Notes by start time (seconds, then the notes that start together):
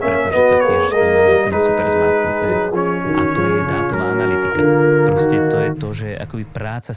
0.00 A#3 C#4 C#5 E5
0.31 B3 F#4 D#5
0.60 A#3 G#4 C#5
0.89 G#3 A#3 A#4 D#5
1.25 G3
1.51 G#3 D#4 G#4 B4
2.47 F#3
2.71 F3 C#4 C#5
3.03 D#3 F#4
3.34 F3 G#4
3.62 C#3 F4
3.92 F#3 F#4 A#4
4.54 D3 A#3 F4
5.16 D#3 D#4 F#4